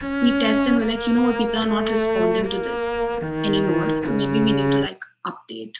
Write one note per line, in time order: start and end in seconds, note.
0.01 0.81 C#4
0.81 1.62 A#3
1.64 2.45 A3
2.45 3.21 A#3
3.21 4.02 D#3
4.05 4.86 C#3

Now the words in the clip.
we test and we're like you know what people are not responding to this anymore. So maybe we need to like update.